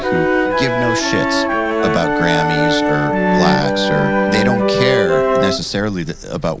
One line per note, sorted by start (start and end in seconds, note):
0.00 0.50 D#4
0.00 0.49 F#4
0.00 1.00 B4
0.00 0.51 F#5
0.52 1.00 E4
0.52 1.99 E4
0.52 1.01 G#5
1.00 1.49 C#4
1.00 2.01 C#5
1.00 1.47 A5
1.47 1.99 A3
1.47 1.72 G5
1.78 3.12 F#5
1.99 4.57 D4
1.99 3.10 D4
1.99 3.60 A4
3.11 3.58 F#3
3.11 3.62 A5
3.58 5.06 G3
3.58 5.07 B4
3.58 4.58 G5
4.58 5.59 G4
4.58 5.07 D5
5.07 5.57 C4
5.07 5.56 C5
5.07 5.59 E5